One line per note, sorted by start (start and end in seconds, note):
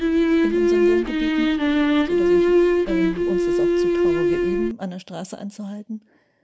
0.00 0.51 E4
0.51 1.03 F4
1.07 1.59 D#4
1.59 2.07 D4
2.07 2.85 F4
2.88 3.14 E4
3.16 4.71 F4